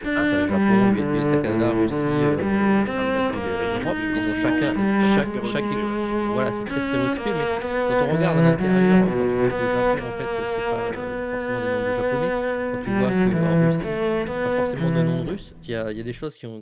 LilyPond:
\new Staff \with { instrumentName = "cello" } { \time 4/4 \tempo 4 = 126 d'4 g4 d4 a,4 | d4 g4 c'4 ais4 | dis'2 g4 gis4~ | gis2 cis'4 ais4 |
b4 e4 fis4 b,4 | b4 ais2 b4~ | b2. g8 fis8 | e4 a4 b4 e4 | }